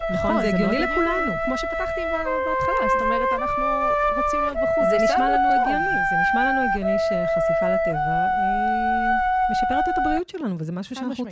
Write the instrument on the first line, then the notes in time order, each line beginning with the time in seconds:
flute
0.00 E5
2.25 C5
3.37 D5
4.54 E5
5.10 F#5
5.64 G5
6.81 E5
7.92 F#5